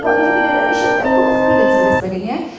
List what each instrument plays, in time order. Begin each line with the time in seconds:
0.00 tuba A#3, trombone D4, horn A#4, trumpet G5
1.02 tuba C4, trombone D#4, horn C5, trumpet A5